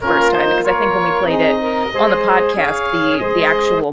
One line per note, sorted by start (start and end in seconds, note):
0.00 1.23 A#3
0.00 0.32 C#4
0.00 0.65 F4
0.00 0.32 A#4
0.32 0.63 D#4
0.32 0.64 C5
0.63 1.24 F4
0.63 1.27 A#4
0.63 1.28 C#5
1.23 1.87 C4
1.23 1.88 D#4
1.23 1.59 G#4
1.23 2.56 D#5
1.61 1.93 A#4
1.93 2.55 G#3
1.93 3.84 G#4
1.93 2.56 C5
2.55 3.19 C#4
2.55 3.19 C#5
2.55 3.18 F5
3.18 3.83 G#3
3.18 3.83 C5
3.18 3.82 D#5